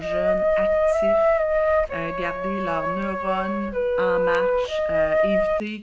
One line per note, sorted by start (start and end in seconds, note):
0.00 0.92 D#5
0.92 1.38 E5
1.38 1.85 D#5
1.88 3.72 C#5
3.72 4.66 B4
4.67 5.60 D#5